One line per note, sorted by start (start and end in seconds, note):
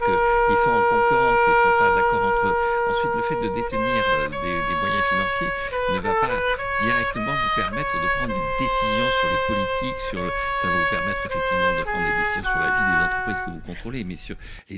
0.00 3.71 A#4
3.71 4.28 C5
4.31 5.71 C#5
5.71 5.99 B4
6.03 6.28 A4
6.28 6.57 B4
6.57 7.14 C#5
7.14 7.71 D#5
7.71 8.28 C#5
8.28 10.13 C5
10.15 11.29 C#5
11.29 11.85 C5
11.85 12.42 G#4
12.43 13.57 F#4